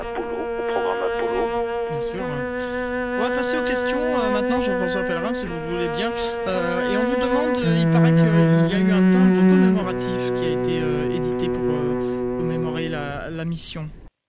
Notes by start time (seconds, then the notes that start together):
0.00 A#3
2.18 B3
5.47 A#3
6.53 B3
7.62 E3
8.70 F#3
9.81 B2